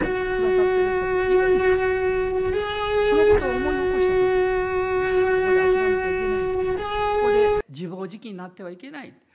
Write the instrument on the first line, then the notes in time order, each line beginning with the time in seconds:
cello
0.03 F#4
2.53 G#4
3.38 F#4
6.77 G#4